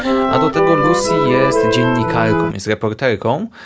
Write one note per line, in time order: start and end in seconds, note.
0.00 0.50 C4
0.00 0.53 C4
0.00 0.28 G4
0.00 0.53 E5
0.28 0.52 A4
0.52 1.03 G3
0.52 0.76 G4
0.52 1.78 B4
0.52 1.02 D5
0.78 1.02 F4
1.02 1.50 G#3
1.02 2.51 E4
1.02 1.29 E5
1.29 1.53 D5
1.50 1.99 A3
1.50 2.01 C5
1.78 2.26 A4
2.01 2.51 E3
2.01 2.51 B4
2.26 2.51 G#4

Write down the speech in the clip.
A do tego Lucy jest dziennikarką, jest reporterką